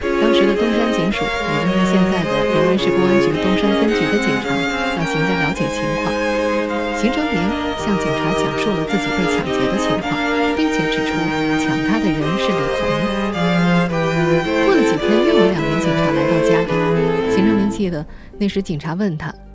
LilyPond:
<<
  \new Staff \with { instrumentName = "violin" } { \time 4/4 \tempo 4 = 108 cis''4 dis''4 f''4 dis''4~ | dis''4 cis''4 dis''4 fis''4 | f''4 g''4 gis''2 | f''4. dis''2~ dis''8 |
f''4 dis''4 f''4 g''4~ | g''2 dis''2 | f''4 g''2 d''4 | e''8 d''8 c''4 b'8 a'4. | }
  \new Staff \with { instrumentName = "violin" } { \time 4/4 gis'2 cis''2 | c''4 gis'2.~ | gis'4 ais'4 c''2~ | c''4 ais'2.~ |
ais'8 gis'8 g'8 dis'8 ais'2~ | ais'2 c''2 | d''8 c''8 b'4 c''8 a'8 gis'8 a'8 | b'4. a'8 gis'4 e'4 | }
  \new Staff \with { instrumentName = "viola" } { \time 4/4 f'4 dis'4 ais'2 | gis'8 fis'8 f'4 dis'8 cis'8 dis'8 c'8 | cis'2 dis'2~ | dis'4 d'4 g'2 |
d'4 dis'8 gis'8 d'4 dis'4~ | dis'2 g'4 gis'4~ | gis'4 g'8 f'8 e'4 f'4 | e'2 d'8 c'4. | }
  \new Staff \with { instrumentName = "cello" } { \time 4/4 cis'4 c'4 ais8 gis8 fis4 | gis4 cis4 c'8 ais8 c'8 gis8 | cis'8 c'8 ais4 gis2~ | gis4 ais4 dis2 |
ais4 c'4 ais4 dis'4 | dis4 dis'4 c'8 ais8 gis8 g8 | f4 e4 a8 c'8 b8 a8 | gis8 e8 a4 e4 a,4 | }
>>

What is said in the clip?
当时的东山警署，也就是现在的辽源市公安局东山分局的警察到邢家了解情况。邢成明向警察讲述了自己被抢劫的情况，并且指出抢他的人是李鹏。过了几天，又有两名警察来到家里。邢成明记得那时警察问他